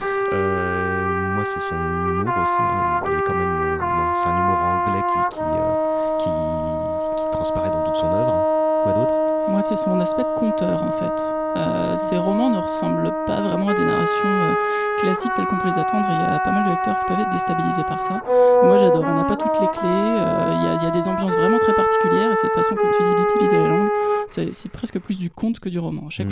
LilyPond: \new Staff \with { instrumentName = "trombone" } { \time 4/4 \tempo 4 = 79 g'2. f'4 | g'4 f'2 dis'4~ | dis'1~ | dis'1~ |
dis'2 gis'2 | fis'1 | b4 cis'8 dis'8 e'2 | a'2 gis'2 | }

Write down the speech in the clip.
Euh, moi, c'est son humour aussi. Hein. Il est quand même, euh, bon, c'est un humour anglais qui qui, euh, qui qui transparaît dans toute son œuvre. Hein. Quoi d'autre? Moi, c'est son aspect de conteur, en fait. Euh, ces romans ne ressemblent pas vraiment à des narrations euh, classiques telles qu'on peut les attendre. Il y a pas mal de lecteurs qui peuvent être déstabilisés par ça. Moi, j'adore. On n'a pas toutes les clés. Euh, il, y a, il, y a, des ambiances vraiment très particulières. Et cette façon, comme tu dis, d'utiliser la langue, c'est presque plus du conte que du roman à chaque mmh.